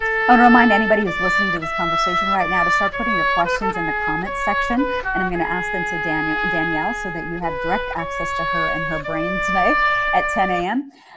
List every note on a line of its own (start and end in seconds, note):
0.00 1.05 A4
1.05 1.59 D5
1.61 2.38 E5
2.38 2.91 D5
2.92 3.45 C#5
3.45 3.58 B4
3.60 3.73 A4
3.73 4.25 G#4
4.25 4.77 C#5
4.77 5.03 B4
5.03 5.29 F#4
5.33 7.42 G#4
7.42 7.95 B4
7.98 9.03 C#5
9.03 10.62 D5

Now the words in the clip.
I want to remind anybody who's listening to this conversation right now to start putting your questions in the comments section. And I'm going to ask them to Daniel, Danielle so that you have direct access to her and her brain today at 10 a.m.